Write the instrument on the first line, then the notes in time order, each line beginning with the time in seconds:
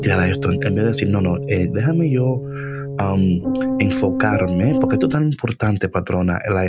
tuba
0.00 C#3
3.43 C4
4.31 C#4
4.70 C4